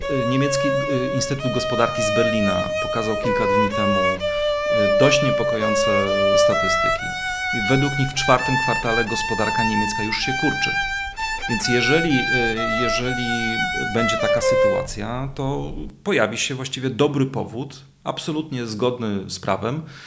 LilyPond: \new Staff \with { instrumentName = "violin" } { \time 4/4 \tempo 4 = 129 cis''2. dis''4~ | dis''2. b'4 | cis''4 d''2. | cis''4 d''4 e''4 fis''4~ |
fis''4. g''8 a''4 g''8 a''8~ | a''2 g''2 | a''8 g''16 a''16 fis''4 g''4 e''4 | fis''2 e''8 d''8 c''4 | }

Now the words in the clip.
Y, y, niemiecki Instytut Gospodarki z Berlina pokazał kilka dni temu dość niepokojące statystyki. Według nich w czwartym kwartale gospodarka niemiecka już się kurczy. Więc jeżeli, y, jeżeli będzie taka sytuacja, to pojawi się właściwie dobry powód, absolutnie zgodny z prawem,